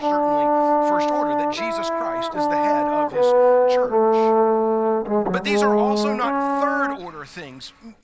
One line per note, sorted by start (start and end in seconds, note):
0.00 1.56 D4
1.56 2.33 E4
2.33 3.11 D4
3.11 3.89 B3
3.89 5.05 A3
5.06 5.26 G#3
5.27 5.43 F#3
5.43 6.21 G#3
6.21 6.99 C#4